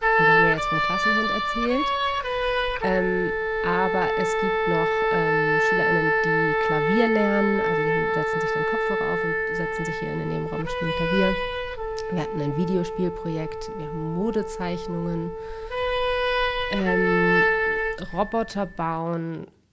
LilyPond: \new Staff \with { instrumentName = "oboe" } { \time 4/4 \tempo 4 = 107 a'4 d''2 cis''4 | b'4 a'2.~ | a'1~ | a'1~ |
a'2. b'4~ | b'4 a'2.~ | a'1 | b'2 a'2 | }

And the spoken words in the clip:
Wir haben ja jetzt vom Klassenhund erzählt, ähm, aber es gibt noch ähm, SchülerInnen, die Klavier lernen, also die setzen sich dann Kopfhörer auf und setzen sich hier in den Nebenraum und spielen Klavier. Wir hatten ein Videospielprojekt, wir haben Modezeichnungen, ähm, Roboter bauen,